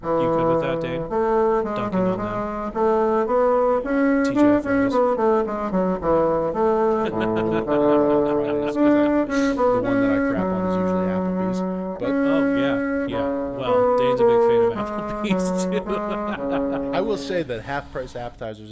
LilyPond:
\new Staff \with { instrumentName = "bassoon" } { \time 4/4 \tempo 4 = 110 e2 a4 gis8 fis8 | gis4 a4 b4 cis'4 | d'8 cis'8 b8 a8 gis8 fis8 e4 | a4 a,4 d2 |
d'4 cis'8 b8 cis'4 fis4~ | fis2 cis'2 | cis4 b4 ais4 gis4 | fis4 gis4 cis2 | }